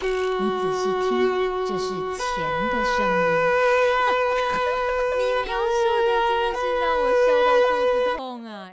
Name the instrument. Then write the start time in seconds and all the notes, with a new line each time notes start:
violin
0.01 F#4
2.18 B4
5.47 A#4
6.54 B4